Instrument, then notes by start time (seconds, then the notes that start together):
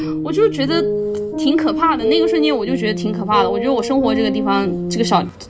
tuba
0.00 D#3
0.68 G#3
1.32 D#4
2.00 A3
2.65 F3
3.31 A#3
3.99 C4
4.63 F3